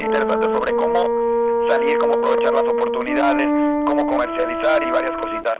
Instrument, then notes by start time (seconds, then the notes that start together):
bassoon
0.00 A3
0.67 A#3
3.04 D4
4.23 E4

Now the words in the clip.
interesante sobre cómo salir, cómo aprovechar las oportunidades, cómo comercializar y varias cositas